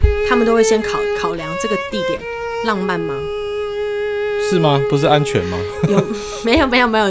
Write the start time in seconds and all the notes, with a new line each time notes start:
0.02 G#4
0.55 A4
0.79 G#4
1.39 C#5
1.91 C5
2.19 A#4
2.74 G#4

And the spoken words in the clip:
她们都会先考考量这个地点浪漫吗？是吗？不是安全吗？有没有没有没有？